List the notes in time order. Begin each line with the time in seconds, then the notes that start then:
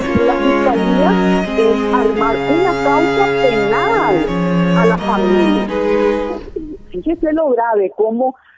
0.00 C#4 F4 C#5
0.06 A#3
0.38 G#3
0.73 F#3 A#4 D#5
1.44 G#3 C4 G#4
2.15 C#3 C#4 F5
3.92 D#3
4.26 F3 C#5
4.97 G3 A#3 A#4 D#5
5.67 G#3 D#4 G#4 B4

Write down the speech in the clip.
la fiscalía es armar una causa penal a la familia. Fíjese lo grave, cómo,